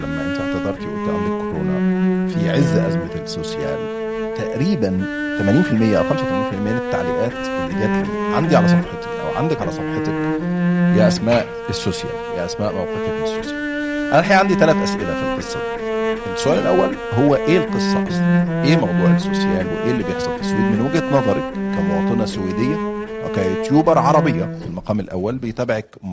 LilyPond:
\new Staff \with { instrumentName = "cello" } { \time 4/4 \tempo 4 = 78 cis'4 gis4 fis4 e4 | a2~ a8 d'4 c'8~ | c'8 b4 c'8 g8 gis8 f8 ais8~ | ais8 dis4 f4 ais4.~ |
ais8 a4 d'4 g4 c'8 | ais8 a8 ais8 c'8 ais8 a8 g8 f8 | e8 f8 g8 a8 b8 g8 c'4 | g4 gis4 a4 e4 | }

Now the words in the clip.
لما أنت اعتذرتي وقلت عندك كورونا في عز أزمة ال social تقريبا 80% أو 85% من التعليقات اللي جات لي عندي على صفحتي أو عندك على صفحتك يا أسماء ال social يا أسماء موقفك من ال social. أنا الحقيقة عندي ثلاث أسئلة في القصة دي. السؤال الأول هو إيه القصة أصلا؟ إيه موضوع ال social؟ وإيه اللي بيحصل في السويد؟ من وجهة نظرك كمواطنة سويدية ك YouTuber عربية في المقام الأول بيتابعك